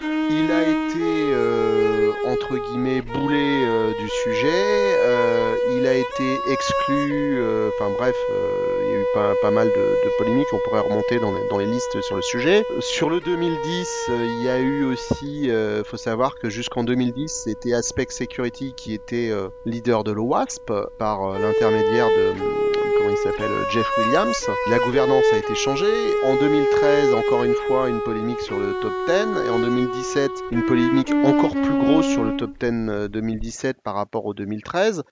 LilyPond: \new Staff \with { instrumentName = "violin" } { \time 4/4 \tempo 4 = 59 dis'4 gis'2 ais'4 | b'2 cis''4 b'4~ | b'1~ | b'4 ais'2 b'4~ |
b'1~ | b'4 a'4 gis'4 cis''4 | b'8 a'8 gis'2. | fis'2 e'8 d'8 cis'4 | }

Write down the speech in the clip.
il a été euh, entre guillemets boulé euh, du sujet. Euh, il a été exclu. Enfin bref, il y a eu pas, pas mal de, de, polémiques. On pourrait remonter dans les, dans les listes sur le sujet. Sur le 2010, il y a eu aussi. Il faut savoir que jusqu'en 2010, c'était Aspect Security qui était leader de l'OWASP par l'intermédiaire de comment il s'appelle Jeff Williams. La gouvernance a été changée. En 2013, encore une fois, une polémique sur le top 10 et en 2017 une polémique encore plus grosse sur le top 10 2017 euh, par rapport au 2013.